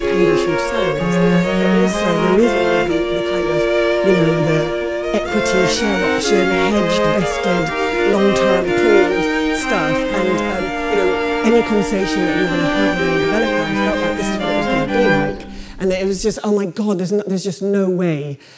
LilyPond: <<
  \new Staff \with { instrumentName = "violin" } { \time 4/4 \tempo 4 = 125 cis''2. dis''4~ | dis''4 f''4 d''2~ | d''2~ d''8 dis''8 f''4 | fis''4 f''4 dis''4 f''4~ |
f''4 dis''4 f''4 g''4~ | g''4 f''2.~ | f''4 g''2.~ | g''2 f''4 g''4 | }
  \new Staff \with { instrumentName = "violin" } { \time 4/4 gis'4 ais'8 c''8 cis''2 | c''8 ais'8 c''4 ais'2~ | ais'2. c''4 | ais'4 gis'8 ais'8 c''4 d''16 cis''16 c''8 |
ais'4 c''4 ais'2 | c''2 ais'2~ | ais'2 d''4 g'4 | c''8 b'8 c''8 dis''8 d''8 c''8 b'4 | }
  \new Staff \with { instrumentName = "viola" } { \time 4/4 f'4. fis'8 gis'4 ais'4 | gis'8 fis'8 f'2.~ | f'2.~ f'8 dis'8 | cis'8 dis'8 f'8 fis'8 gis'2 |
g'8 f'8 g'4 f'4 dis'4~ | dis'2 d'2~ | d'4 dis'4 d'4 dis'4~ | dis'2 d'8 c'8 d'4 | }
  \new Staff \with { instrumentName = "cello" } { \time 4/4 cis'8 c'8 ais4 f4 fis4 | gis4 a4 ais2~ | ais2. a4 | ais8 c'8 cis'4 gis4 ais4 |
dis'8 d'8 c'4 d'4 dis'4 | c'4 gis4 ais2~ | ais4 dis'8 d'8 c'8 b8 c'8 ais8 | gis8 g8 gis8 g8 gis4 g4 | }
>>